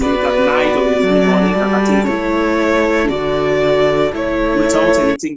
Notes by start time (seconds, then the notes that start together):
0.00 B3 F#4 B4 D5
1.02 F#3 A4
1.54 G3
2.04 A3 E4 C#5
3.08 D3 F#4 D5
4.12 A3 E4 C#5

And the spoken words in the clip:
late at night or early morning. I, I think it, with, without anything